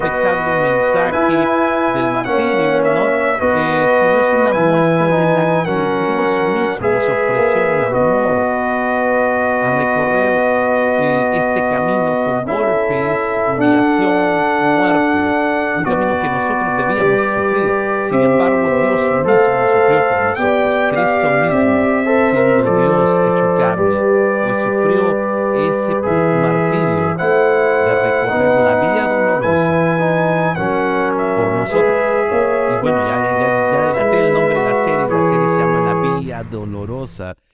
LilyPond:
<<
  \new Staff \with { instrumentName = "trumpet" } { \time 4/4 \tempo 4 = 53 dis''4 gis''4 fis''8 e''8 dis''4 | gis''4 fis''4 e''4 dis''4~ | dis''2. e''4 | fis''2 d''2 |
e''4 f''4 g''8 f''8 e''4 | d''2. e''4 | fis''2 gis''4 fis''8 e''8~ | e''4 dis''4 e''4 cis''4 | }
  \new Staff \with { instrumentName = "horn" } { \time 4/4 b'2 cis''4 b'4~ | b'4 ais'4 b'2~ | b'2. a'4~ | a'2 b'2 |
c''2 d''4. c''8~ | c''4 b'2. | c''4 b'2 ais'4 | b'8 cis''8 b'2. | }
  \new Staff \with { instrumentName = "trombone" } { \time 4/4 fis'4 e'4 cis'4 fis'4 | e'8 dis'8 cis'4 gis'4 fis'4~ | fis'2. e'4 | d'2 fis'4 g'4~ |
g'4 a'4 g'4. a'16 ais'16 | a'4 g'2 gis'4 | e'4 dis'4 e'8 dis'8 cis'4 | gis'4 fis'4 e'8 fis'8 gis'4 | }
  \new Staff \with { instrumentName = "tuba" } { \time 4/4 b4 e'4 ais4 b4 | e4 fis4 gis8 ais8 b4~ | b2. cis'4 | d'2 b4 g4 |
c'8 b8 a4 b4 c'4 | f4 g2 e4 | a4 b4 e4 fis4 | gis8 ais8 b4 gis4 e4 | }
>>